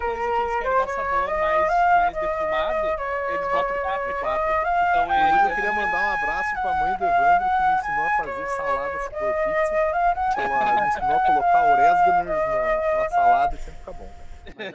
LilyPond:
\new Staff \with { instrumentName = "flute" } { \time 4/4 \tempo 4 = 142 ais'4. c''8 cis''4 dis''4 | f''4 dis''2 cis''4~ | cis''2 dis''4 f''4 | g''4 gis''2~ gis''8 fis''8~ |
fis''8 f''4 fis''4 gis''4 cis''8~ | cis''4. dis''2 f''8 | fis''8 gis''4. fis''4 f''4~ | f''4 dis''2 f''4 | }